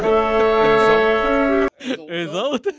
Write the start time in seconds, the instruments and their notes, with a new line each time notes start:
0.00 bassoon A3, clarinet A4, oboe C#5, flute E5
1.22 bassoon C#4
1.48 clarinet G4